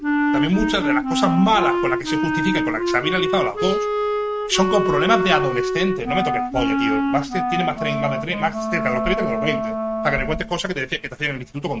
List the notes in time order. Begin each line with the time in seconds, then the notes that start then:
0.00 D4
0.49 D#4
0.78 D4
1.01 C4
1.53 F4
2.02 D#4
2.76 F4
3.00 F#4
3.54 G#4
4.51 F#4
6.01 B3
6.50 C#4
7.26 B3
7.74 A3
8.27 G#3
8.51 A3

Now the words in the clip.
también muchas de las cosas malas con las que se justifica y con las que se ha viralizado las dos, son con problemas de adolescentes. No me toques la polla, tío. Más, tiene más, más, de tre- más cerca de los 30 que de los 20. Para que me cuentes cosas que te, decía, que te hacían en el instituto con